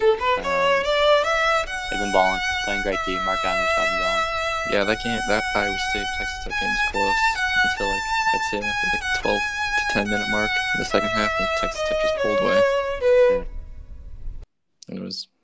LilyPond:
\new Staff \with { instrumentName = "violin" } { \time 4/4 \tempo 4 = 143 a'8 b'8 cis''4 d''4 e''4 | fis''2. e''4~ | e''2.~ e''8 fis''8~ | fis''2.~ fis''8 gis''8~ |
gis''8 a''4 fis''4 a''4.~ | a''8 gis''4 fis''8 gis''2 | fis''2 e''2 | dis''4 cis''2 b'4 | }